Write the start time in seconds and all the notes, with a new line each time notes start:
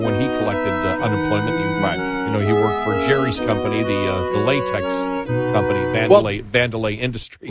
0.00 B3 D#4 F#4 D#5
0.49 B4 E5
0.98 D#3 F#5
1.45 E3
1.92 F#3 C#4 A#4
2.38 G#3 B3 G#4 E5
2.87 A#3 C#4
3.35 B3 D#4 F#4 D#5
3.62 E4
3.82 F#4 B4
4.29 F#3 C#5
4.79 C#4 A#4
5.24 B2 D#4 F#4 B4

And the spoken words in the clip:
when he collected uh, unemployment? He, Right. You know, he worked for Jerry's company, the uh, the latex company, Vandelay Vandelay Industries.